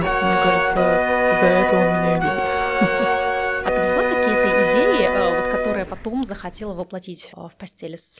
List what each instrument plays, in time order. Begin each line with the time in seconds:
0.00 trombone F#4, violin C#5, trumpet F#5
0.07 cello A#3
0.75 cello B3, violin B4, trumpet D#5
2.20 cello A#3, violin C#5, trumpet F#5
3.63 cello B3, violin B4, trumpet D#5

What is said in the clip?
Мне кажется, за это он меня и любит. А ты взяла какие-то идеи, э, вот, которые потом захотела воплотить э, в постели с